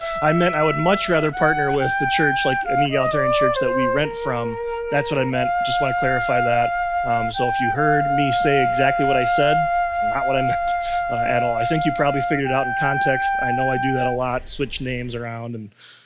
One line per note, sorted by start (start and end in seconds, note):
0.00 1.32 E5
1.32 1.76 F#5
1.78 2.65 G5
2.65 2.87 F5
2.90 3.12 D#5
3.12 3.54 D5
3.54 3.99 C5
4.00 5.32 A#4
5.32 7.32 F5
7.33 7.75 G5
7.75 12.42 F5
12.43 14.21 G5